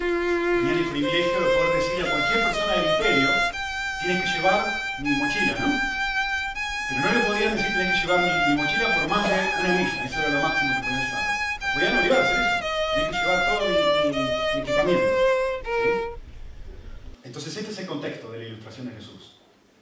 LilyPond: \new Staff \with { instrumentName = "violin" } { \time 4/4 \tempo 4 = 119 f'2 c''2 | f''4 dis''4 f''4 g''4~ | g''2 gis''4 g''4~ | g''4 gis''2 g''4 |
f''4 g''4 gis''2 | g''4. gis''4. g''4 | f''4 dis''4 f''4 d''4 | dis''4 d''8 c''4. ais'4 | }